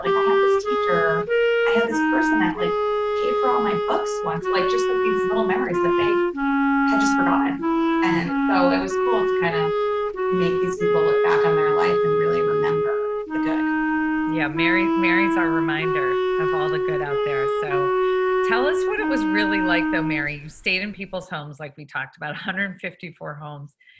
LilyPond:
\new Staff \with { instrumentName = "clarinet" } { \time 4/4 \tempo 4 = 95 g'4 gis'4 ais'4 dis'4 | gis'2. fis'4~ | fis'4 f'4 cis'2 | e'4 cis'4 fis'4 gis'4 |
fis'4 gis'2.~ | gis'4 dis'2 e'4~ | e'4 fis'2 gis'4 | fis'2 dis'2 | }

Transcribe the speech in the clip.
like I had this teacher, I had this person that like paid for all my books once, like just like these little memories that they had just forgotten. And so it was cool to kind of make these people look back on their life and really remember the good. Yeah, Mary Mary's our reminder of all the good out there. So tell us what it was really like though, Mary. You stayed in people's homes like we talked about 154 homes.